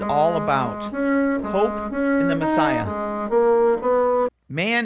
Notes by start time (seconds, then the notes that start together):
0.00 G#3
0.91 C#4
1.43 G#3
1.90 C#4
2.39 D#4
2.84 G#3
3.29 A#3
3.81 B3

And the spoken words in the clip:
all about hope in the Messiah. Man